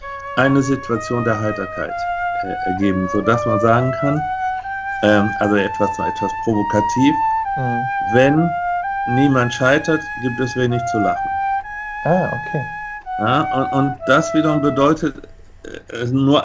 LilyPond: \new Staff \with { instrumentName = "flute" } { \time 4/4 \tempo 4 = 129 cis''2 dis''2 | f''4~ f''16 fis''8. cis''4 d''4 | e''4 fis''4 g''2 | a''2 ais''4 a''4 |
g''2 f''4 g''4 | gis''2. f''4 | g''4 gis''2. | fis''2 e''2 | }